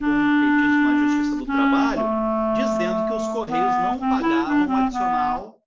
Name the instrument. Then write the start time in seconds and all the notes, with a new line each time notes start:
clarinet
0.00 D4
1.45 C#4
1.93 A3
3.48 B3
3.98 C4
4.20 E4
4.45 D4
4.66 C4
4.90 B3